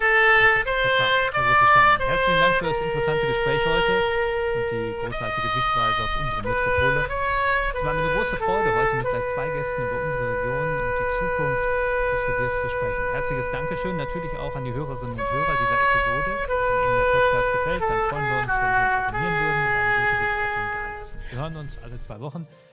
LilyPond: \new Staff \with { instrumentName = "oboe" } { \time 4/4 \tempo 4 = 91 a'4 c''4 d''4 c''4 | ais'2.~ ais'8. dis''16~ | dis''4.~ dis''16 b'4 cis''4 b'16~ | b'8. a'4 b'2~ b'16~ |
b'1~ | b'2. cis''4~ | cis''4 b'2 a'8 gis'8 | fis'4 gis'2. | }